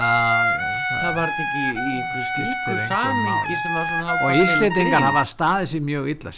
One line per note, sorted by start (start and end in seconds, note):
0.00 0.58 F5
0.58 1.15 F#5
1.15 1.73 G#5
1.75 2.90 F#5
2.90 3.44 A#5
3.44 4.02 G#5
4.07 4.65 F5
4.69 5.24 A#5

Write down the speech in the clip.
Já, já, það var ekki í, einhverju slíku samingi sem var svona og grín. hafa staðið sér mjög illa.